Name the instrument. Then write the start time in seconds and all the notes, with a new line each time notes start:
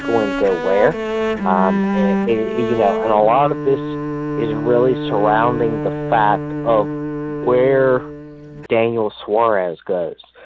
cello
0.00 C#4
0.47 B3
0.92 A3
1.39 G3
2.28 A3
3.18 D3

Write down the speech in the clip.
going to go where. Um, it, it, you know, and a lot of this is really surrounding the fact of where Daniel Suarez goes.